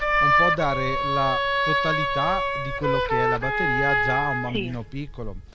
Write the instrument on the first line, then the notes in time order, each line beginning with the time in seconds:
oboe
0.00 D5
0.58 C#5
2.82 B4
3.08 A4
3.41 G#4